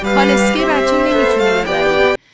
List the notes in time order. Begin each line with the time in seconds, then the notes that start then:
0.00 G3 G4 B4 F5
0.57 C4 C5 E5
1.11 B3 A4
1.37 A3 F5
1.65 B3 G4 D5 G5